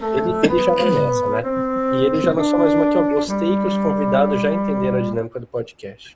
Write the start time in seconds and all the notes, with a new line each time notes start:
0.00 A3
0.47 B3
1.42 C4
2.36 D4
3.27 G3